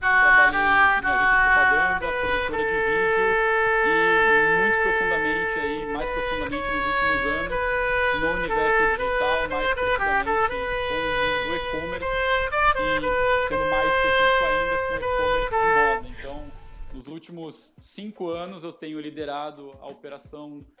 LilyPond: \new Staff \with { instrumentName = "oboe" } { \time 4/4 \tempo 4 = 120 fis'4 g'4 fis'2 | b'4 a'2.~ | a'1 | b'4 cis''2 b'4~ |
b'4 a'4 b'4 c''8 b'8 | g'8 a'8 b'2. | c''4 d''8 c''8 b'4 c''4~ | c''2 b'4 a'4 | }